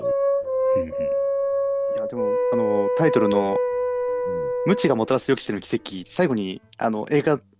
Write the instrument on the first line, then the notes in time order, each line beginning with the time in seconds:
horn
0.00 C#5
0.44 C5
0.89 C#5
2.14 B4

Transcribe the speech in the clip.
うんうんいや、でも、あの、タイトルの、うん。無知がもたらす予期せぬ奇跡、最後に、あの、映画、